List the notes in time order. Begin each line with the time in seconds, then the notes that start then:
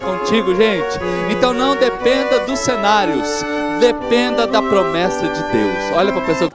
0.00 C#4 F4 G#4 C#5
0.26 C4
0.49 A#3 A#4
0.77 F#4
0.99 F3 G#4 B4
1.49 F#3 F#4 A#4
1.99 B3 B4 D5
2.47 C#4 E4 A4 E5
2.97 D4 F#5
3.99 B3 G4 D5
4.48 C4 E5
4.99 B3 D4 G5
5.48 G3 B4
6.00 C4 E4 C5
6.23 A5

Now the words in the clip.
contigo, gente. Então não dependa dos cenários, dependa da promessa de Deus. Olha para a pessoa que